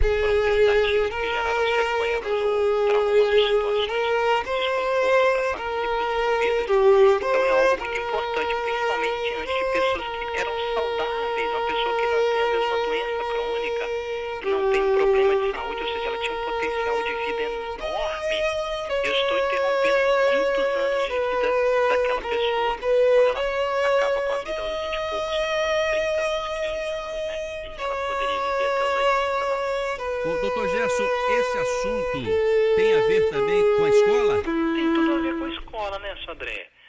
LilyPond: \new Staff \with { instrumentName = "violin" } { \time 4/4 \tempo 4 = 54 gis'4 ais'4 gis'4. ais'8 | c''4 ais'4 g'8 c''8 ais'4~ | ais'8 c''8 ais'2.~ | ais'4 g'4 ais'2 |
dis''4 cis''2 b'4 | ais'8 b'8 cis''4 dis''2~ | dis''4 cis''2 b'4~ | b'4 a'4 gis'4 e'4 | }